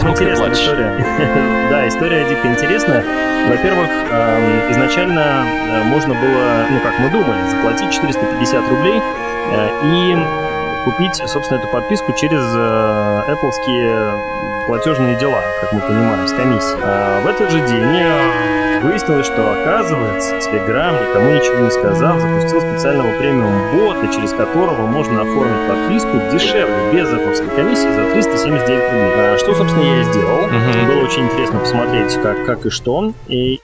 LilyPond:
<<
  \new Staff \with { instrumentName = "trumpet" } { \time 4/4 \tempo 4 = 59 ais'4 c''4 d''4 dis''4 | f''4 g''4 gis''4 g''4 | gis''2 g''4 gis''4~ | gis''2~ gis''8 dis''4 e''8~ |
e''8 fis''4 gis''4 fis''4 e''8~ | e''8 dis''4 gis''2~ gis''8~ | gis''4 fis''2 e''4 | dis''4 cis''2 b'4 | }
  \new Staff \with { instrumentName = "flute" } { \time 4/4 f'2. g'4 | ais'1 | c''4 cis''2 c''4~ | c''2.~ c''8 cis''8~ |
cis''8 b'2 cis''4.~ | cis''8 b'2. cis''8~ | cis''2 c''8 ais'8 gis'8 ais'8 | b'2 ais'4 fis'4 | }
  \new Staff \with { instrumentName = "cello" } { \time 4/4 d'4 c'4 ais8 d'8 dis'8 gis'16 dis'16 | d'4 dis'4 f'4 dis'4~ | dis'4 f'4 dis'2~ | dis'2~ dis'8 gis'4.~ |
gis'8 fis'4 e'8 dis'8 cis'4.~ | cis'8 fis'4 e'2~ e'8~ | e'4 dis'8 cis'8 dis'4 e'4 | fis'4 gis'4 fis'8 e'8 dis'4 | }
  \new Staff \with { instrumentName = "double bass" } { \time 4/4 ais4 a4 ais4 c'4 | ais4 dis'4 d'4 cis'4 | c'4 ais4 dis4 gis4~ | gis2.~ gis8 cis'8~ |
cis'8 dis'4 e'4 ais4.~ | ais8 b4 e4 e'8 dis'8 cis'8 | b8 a4. gis4 cis'4 | b4 e4 fis4 b,4 | }
>>